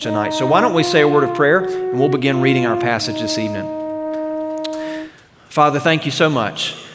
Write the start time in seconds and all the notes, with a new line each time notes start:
0.02 D#4
0.73 F4
1.47 F#4
2.22 F4
2.95 D#4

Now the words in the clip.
tonight. So, why don't we say a word of prayer and we'll begin reading our passage this evening? Father, thank you so much